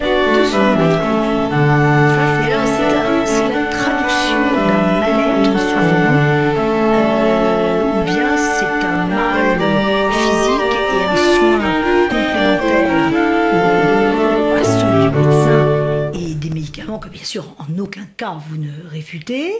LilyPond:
<<
  \new Staff \with { instrumentName = "clarinet" } { \time 4/4 \tempo 4 = 119 d''4 e''2 fis''4~ | fis''4 e''2 fis''4~ | fis''4 e''2 fis''4~ | fis''4 e''2. |
fis''2 g''4 ais''4~ | ais''8. c'''16 ais''4 a''4 g''4~ | g''2 f''2 | e''8 d''8 e''4 d''2 | }
  \new Staff \with { instrumentName = "violin" } { \time 4/4 fis'4 b'8 g'8 a'2~ | a'1 | b'2 a'2~ | a'1~ |
a'2 ais'8 c''8 d''4 | dis''4 d''2 ais'4 | dis''8 d''8 c''8 ais'8 a'2~ | a'4. g'8 fis'2 | }
  \new Staff \with { instrumentName = "viola" } { \time 4/4 d'2 cis'4 d'4~ | d'4 cis'8 d'8 e'8 cis'8 d'4~ | d'2 cis'4 d'4~ | d'4 cis'2. |
d'2. g'4~ | g'2 f'4 dis'8 f'8 | dis'8 d'8 e'2 d'4~ | d'4 cis'4 a2 | }
  \new Staff \with { instrumentName = "double bass" } { \time 4/4 b8 a8 g8 e8 a4 d4~ | d4 a8 b8 cis'8 a8 d'8 cis'8 | b8 a8 g4 a8 g8 fis8 e8 | d4 a2. |
d'2 ais8 a8 g4 | a4 ais8 c'8 d'4 dis'8 d'8 | c'8 ais8 a8 cis'8 d'4 f8 g8 | a4 a,4 d2 | }
>>